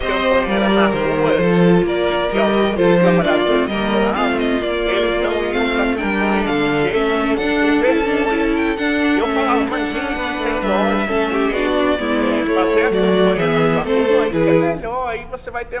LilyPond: <<
  \new Staff \with { instrumentName = "violin" } { \time 4/4 \tempo 4 = 130 dis''4 d''4 c''2 | d''4 dis''4 c''4 d''4 | dis''4 f''8 dis''8 d''4. dis''8 | f''4 g''4 f''4 e''4 |
fis''4 a''4. g''8 fis''4 | e''4 fis''2 e''4~ | e''4 d''2 cis''4 | d''4 e''4 c''4 b'4 | }
  \new Staff \with { instrumentName = "violin" } { \time 4/4 c''4 ais'2 a'4 | ais'2 a'8 g'8 f'4 | ais'4 f'2.~ | f'4 ais'4 a'2~ |
a'1~ | a'2 b'2 | a'8 g'8 fis'4 e'2 | fis'4 gis'4 a'4 gis'4 | }
  \new Staff \with { instrumentName = "viola" } { \time 4/4 g'2. f'4~ | f'4 g'4 f'8 dis'8 d'8 c'8 | ais4 c'4 ais2 | c'4 d'2 cis'4 |
d'4 e'8 d'8 e'4 d'4 | cis'4 d'2. | cis'4 d'4 b4 a4~ | a4 b4 c'8 d'8 e'4 | }
  \new Staff \with { instrumentName = "cello" } { \time 4/4 c'4 g4 dis4 f4 | ais4 g4 f4 ais8 a8 | g4 a4 ais2 | a4 g4 d4 a4 |
d'4 cis'2 d'4 | a4 d'8 cis'8 b8 a8 g4 | a4 b4 gis4 a4 | fis4 e4 a4 e4 | }
>>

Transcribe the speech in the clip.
campanha era na rua que, que algum dos trabalhadores moravam, eles não iam para a campanha de jeito nenhum, com vergonha. E eu falava, mas gente, isso é ilógico, porque é, fazer a campanha na sua rua, aí que é melhor, aí você vai ter